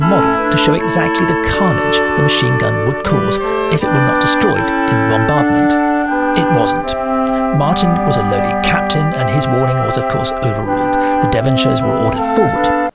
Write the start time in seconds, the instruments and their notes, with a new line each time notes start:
0.00 bassoon A3, clarinet C#4, oboe E4, flute A4
0.36 clarinet D4, flute B4
0.75 clarinet E4, oboe A4, flute C#5
1.50 bassoon D3, clarinet F#4, flute D5
3.03 bassoon G3, clarinet G4, oboe B4
3.39 bassoon A3, oboe C5
3.78 bassoon B3, clarinet D4, oboe D5, flute G5
4.53 bassoon C#4, clarinet E4, oboe A4
5.32 bassoon D4, clarinet D4, flute F#5
6.06 bassoon B3, oboe G4, flute G5
6.81 bassoon C4, clarinet C4, flute E5
7.58 bassoon G3, clarinet B3, flute D5
9.09 bassoon C4, clarinet C4, flute E5
10.63 bassoon B3, clarinet D4, flute G5
11.38 clarinet C4, bassoon C4, flute E5
11.79 bassoon B3
12.14 bassoon A3, oboe A4, flute F5
12.51 bassoon B3, clarinet D4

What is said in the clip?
model to show exactly the carnage the machine gun would cause if it were not destroyed in the bombardment. It wasn't. Martin was a lowly captain, and his warning was, of course, overruled. The Devonshires were ordered forward.